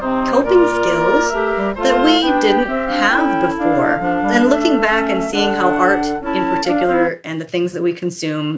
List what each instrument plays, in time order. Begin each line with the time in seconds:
0.00 bassoon C3, clarinet C4, oboe D#4, flute C5
0.41 bassoon A#2, clarinet F4, oboe A#4, flute D5
0.88 bassoon A#3
1.29 bassoon A3, clarinet G4, flute E5
1.56 bassoon G3
1.75 bassoon A3, clarinet F4, oboe C5, flute F5
2.20 bassoon B3, clarinet D4, oboe G4, flute G5
2.64 clarinet C4, bassoon C4, flute E5
2.87 clarinet D4, flute F5
3.08 bassoon C#4, clarinet E4, oboe A4, flute G5
3.57 bassoon D4, flute F5
3.98 bassoon F3, clarinet D4
4.22 bassoon G3
4.45 bassoon A3, flute E5
4.88 clarinet C#4
5.30 bassoon D3, clarinet D4, flute F#5
6.20 bassoon C#4, clarinet E4, flute A5
6.64 clarinet D4, bassoon D4, flute F5
6.87 bassoon C4, clarinet E4